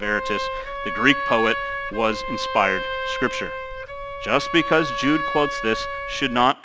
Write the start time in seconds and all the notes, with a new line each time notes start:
0.00 C5
0.65 C#5
1.92 C5
3.87 C#5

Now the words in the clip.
Aratus, the Greek poet, was inspired scripture. Just because Jude quotes this should not